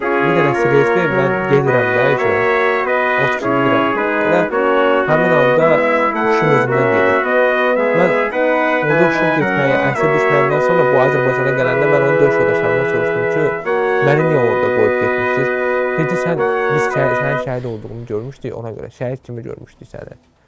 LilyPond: <<
  \new Staff \with { instrumentName = "trumpet" } { \time 4/4 \tempo 4 = 110 cis''2. dis''4 | e''4~ e''16 dis''4 cis''4 b'8.~ | b'16 cis''4 dis''4 e''4 fis''8.~ | fis''16 e''4 dis''4 e''4 fis''8.~ |
fis''16 gis''4 fis''4 e''4 dis''8.~ | dis''4~ dis''16 e''2~ e''8.~ | e''4 fis''4 dis''2~ | dis''2 fis''4 dis''4 | }
  \new Staff \with { instrumentName = "trumpet" } { \time 4/4 gis'4 ais'2 b'4 | cis''4~ cis''16 b'4 gis'4.~ gis'16~ | gis'16 fis'2 e'4.~ e'16~ | e'16 fis'2 gis'4 b'8.~ |
b'4~ b'16 ais'8 b'8 cis''4 b'8.~ | b'1~ | b'4 cis''4 b'2~ | b'2 cis''4 b'4 | }
  \new Staff \with { instrumentName = "horn" } { \time 4/4 f'2 fis'2~ | fis'2~ fis'16 e'4 dis'8.~ | dis'16 cis'4 b2 a8 b16~ | b16 cis'4 b2 dis'8.~ |
dis'16 e'8 dis'8 cis'4 fis'4.~ fis'16~ | fis'4~ fis'16 gis'2~ gis'8.~ | gis'4 fis'2.~ | fis'1 | }
  \new Staff \with { instrumentName = "bassoon" } { \time 4/4 cis'4 ais4 fis4 b4 | ais4~ ais16 b4 cis'4 gis8.~ | gis16 ais4 b4 gis4 a8.~ | a16 ais4 b4 gis4 b8.~ |
b16 e4 fis8 gis8 ais4 b8.~ | b4~ b16 e2~ e8.~ | e4 ais4 b2~ | b2 ais4 b4 | }
>>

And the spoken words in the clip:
bir dənə siqaret ver, mən gedirəm də, əcə. Ot üçün gedirəm. Elə həmin anda huşum özümdən gedir. Mən orada huşum getməyi, əsir düşməyimdən sonra bu Azərbaycana gələndə mən onun döyüş yoldaşlarımdan soruşdum ki, məni niyə orada qoyub getmisiniz? Dedi sən biz şəhid, sənin şəhid olduğunu görmüşdük, ona görə şəhid kimi görmüşdük səni.